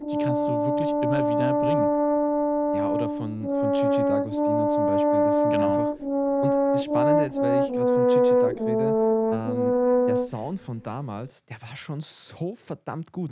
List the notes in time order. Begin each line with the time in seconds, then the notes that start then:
0.00 D4
3.40 C#4
4.26 D4
5.99 C#4
6.85 D4
7.28 C#4
7.67 B3
8.55 A3
9.44 B3